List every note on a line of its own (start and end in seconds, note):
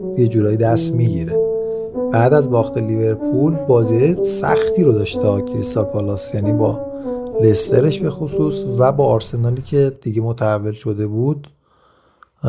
0.00 0.64 F#3
0.66 1.29 E3
1.29 1.92 A3
1.94 2.56 B3
2.56 3.19 C#4
3.19 3.51 D4
3.52 3.82 C#4
3.82 4.14 B3
4.16 4.46 G3
4.46 5.10 A3
5.13 5.75 B3
5.75 6.39 C#4
6.43 6.72 D4
6.72 7.04 C#4
7.04 7.32 B3
7.32 7.64 A3
7.67 7.98 G3
7.98 8.30 F#3
8.31 8.94 G3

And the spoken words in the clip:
یه جورایی دست می‌گیره. بعد از باخت لیورپول بازی سختی رو داشته کریستال پالاس یعنی با لسترش به خصوص و با آرسنالی که دیگه متحول شده بود